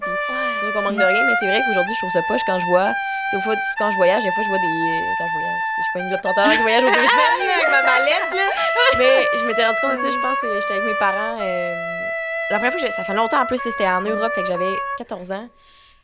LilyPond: \new Staff \with { instrumentName = "trumpet" } { \time 4/4 \tempo 4 = 128 d''2 f''4 g''4 | a''2 g''2 | a''1~ | a''8. g''8 a''4 ais''4 a''8 g''16~ |
g''16 f''4 e''8 f''16 g''16 e''4 d''8.~ | d''16 e''4 cis''4 d''4.~ d''16~ | d''16 e''2.~ e''8.~ | e''4 cis''4 d''4 cis''4 | }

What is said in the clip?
Puis Ouais. c'est sûr qu'on manque de rien, mais c'est vrai qu'aujourd'hui, je trouve ça poche quand je vois. Tu sais, fois, quand je voyage, des fois, je vois des. Quand je voyage, je suis pas une globe qui voyage aux deux semaines ma mallette, là. Mais je m'étais rendu compte de ça, je pense, que j'étais avec mes parents. euh, La première fois que j'ai- ça fait longtemps en plus, c'était en Europe, fait que j'avais 14 ans.